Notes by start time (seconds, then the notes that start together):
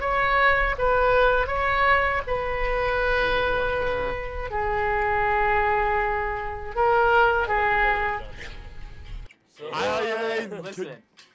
0.00 C#5
0.78 B4
1.47 C#5
2.27 B4
4.50 G#4
6.75 A#4
7.48 G#4